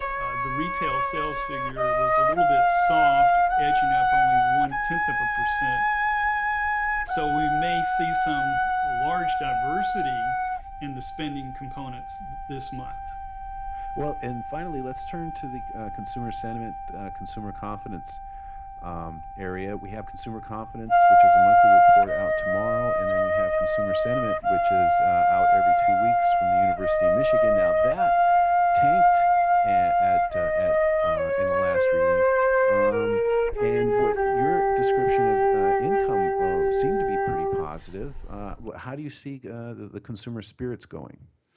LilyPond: \new Staff \with { instrumentName = "flute" } { \time 4/4 \tempo 4 = 51 cis''4. dis''8 f''4 fis''4 | gis''2 fis''2~ | fis''4 g''2.~ | g''1~ |
g''4.~ g''16 f''4 dis''4~ dis''16~ | dis''8. f''2 dis''4 f''16~ | f''4.~ f''16 dis''8. cis''8 c''4 | ais'8 gis'8 g'2. | }